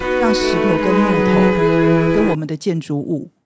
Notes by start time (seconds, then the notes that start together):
0.00 B3 D#4 F#4 B4
0.40 A3
0.79 G#3 G#4
1.15 F#3
1.56 E3 E4
2.17 D#3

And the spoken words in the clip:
让石头跟木头跟我们的建筑物